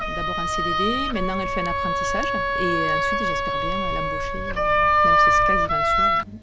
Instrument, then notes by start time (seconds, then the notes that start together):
oboe
0.00 D#5
1.14 C#5
4.55 D5
5.68 E5